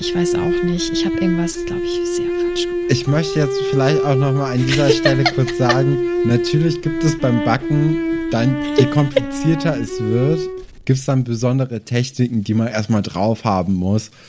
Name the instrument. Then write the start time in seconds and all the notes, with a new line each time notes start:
viola
0.00 F4
0.76 E4
1.54 F4
3.05 G4
4.57 E4
5.31 F4
6.83 E4
7.19 D4
7.61 E4
8.36 D4
9.11 C#4
9.86 F#4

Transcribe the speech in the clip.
Ich weiß auch nicht. Ich habe irgendwas, glaube ich, sehr falsch gemacht. Ich möchte jetzt vielleicht auch noch mal an dieser Stelle kurz sagen, natürlich gibt es beim Backen dann, je komplizierter es wird, gibt es dann besondere Techniken, die man erstmal drauf haben muss